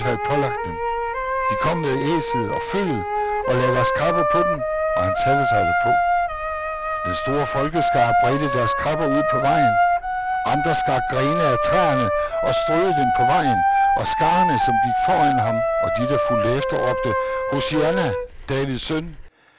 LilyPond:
\new Staff \with { instrumentName = "flute" } { \time 4/4 \tempo 4 = 105 gis'4 ais'4 c''4 ais'4~ | ais'4 gis'4 c''4 d''4 | dis''4 f''2 dis''4~ | dis''4. f''4 cis''4 dis''8~ |
dis''8 f''4 fis''2 d''8~ | d''4. e''4 fis''4 g''8~ | g''8 a''4 g''8 fis''4 e''4 | d''4 c''2 b'4 | }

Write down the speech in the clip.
havde pålagt dem. De kom med æslet og følget og lagde deres kapper på den, og han satte sig derpå. Den store folkeskar bredte deres kapper ud på vejen. Andre skar grene af træerne og strøede dem på vejen, og skarne, som gik foran ham, og de, der fulgte efter, råbte, Hosianna, Davids søn,